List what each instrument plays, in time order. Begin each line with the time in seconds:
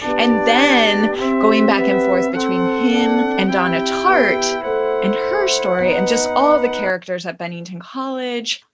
0.00 tuba B3, trombone D4, horn G4, trumpet D5
1.18 trombone C4, tuba C4, trumpet E5
1.75 trombone B3
2.32 trombone C4, horn A4, trumpet F#5
2.89 trombone D4
3.47 trombone E4, horn G4, trumpet G5
4.07 tuba B3
4.62 tuba A3, horn C5, trumpet F#5
5.77 tuba B3, trombone D#4, horn B4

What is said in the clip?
And then going back and forth between him and Donna Tartt and her story and just all the characters at Bennington College.